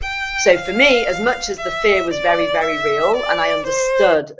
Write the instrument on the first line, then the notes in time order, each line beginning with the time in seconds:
violin
0.01 G5
0.52 F5
1.57 E5
2.10 D5
2.61 E5
3.13 D5
3.64 C5